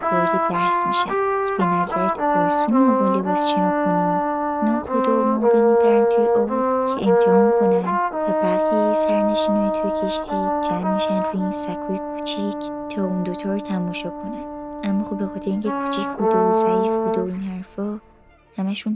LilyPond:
\new Staff \with { instrumentName = "trombone" } { \time 4/4 \tempo 4 = 111 e'4 f'4 g'4 f'8 e'8 | d'4 c'4 d'2~ | d'4 c'4 ais2 | c'4 ais4. f'8 dis'4~ |
dis'2. d'4 | dis'4 d'2.~ | d'1~ | d'4 cis'4 a2 | }